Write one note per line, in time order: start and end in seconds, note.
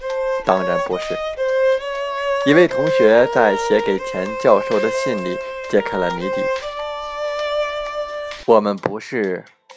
0.00 0.44 C5
0.46 0.90 C#5
0.92 1.36 D#5
1.36 1.80 C5
1.80 2.68 C#5
2.69 3.11 C5
3.11 3.98 A#4
3.98 5.74 C5
5.76 6.20 A#4
6.20 6.61 C5
6.61 8.37 D5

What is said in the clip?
当然不是。一位同学在写给钱教授的信里揭开了谜底：我们不是